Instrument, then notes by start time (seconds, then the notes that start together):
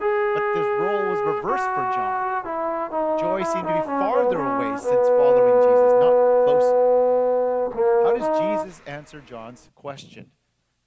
trombone
0.00 G#4
1.48 F#4
2.44 E4
2.90 D#4
3.39 E4
3.63 D#4
3.86 C#4
4.10 B3
4.35 C#4
4.82 B3
7.73 A#3
8.19 D#4